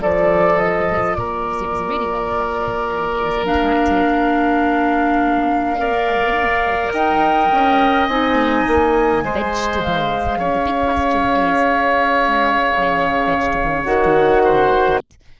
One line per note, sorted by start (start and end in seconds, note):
0.00 1.16 F3
0.00 3.45 F4
0.00 1.17 A4
0.00 0.58 D5
0.58 1.14 D#5
1.14 6.92 A#3
1.14 5.79 A#4
1.14 3.45 D5
3.45 5.76 D4
3.45 6.92 F5
5.78 8.09 A#4
5.78 6.93 D5
6.92 7.50 D#4
6.92 9.24 D#5
6.92 8.07 G5
7.52 8.08 C#4
8.07 8.65 C4
8.07 9.23 D#4
8.07 9.80 G#5
8.67 9.23 A#3
9.23 10.38 G#3
9.23 13.84 G#4
9.23 10.38 C5
9.80 13.83 F5
10.38 12.69 C#4
10.38 14.42 C#5
12.71 13.85 C#3
13.83 15.00 D#3
13.83 15.00 F#4
13.83 14.98 F#5
14.44 15.00 C5